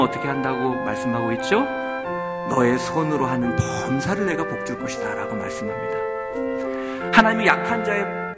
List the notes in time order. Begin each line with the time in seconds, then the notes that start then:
0.00 C#4 F4 A#4 F5
0.33 G5
0.66 C4 C5 G#5
1.37 E4 G5
2.03 F3 F4 A5
3.41 E3 G4 G5
3.77 F3
4.08 G3 D5
4.26 B4
4.77 C4 C5 E5
4.94 A#3
5.62 A3 A4
6.33 C4 A#4
6.63 G4
6.99 F3 A4 F5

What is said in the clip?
어떻게 한다고 말씀하고 있죠? 너의 손으로 하는 범사를 내가 복줄 것이다. 라고 말씀합니다. 하나님은 약한 자의